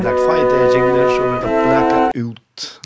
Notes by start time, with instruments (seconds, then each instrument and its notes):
0.00 cello B3, horn F#4, saxophone B4, flute D#5
1.40 cello C4, horn E4, saxophone A4, flute E5
1.77 flute F#5